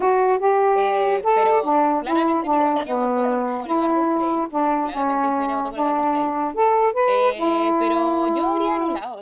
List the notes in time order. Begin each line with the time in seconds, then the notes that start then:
0.00 F#4
0.38 G4
1.23 A4
1.62 D4
2.05 E4
2.44 D4
2.86 B3
3.65 E4
4.50 D4
4.90 C#4
5.73 D4
6.54 A4
6.93 B4
7.35 E4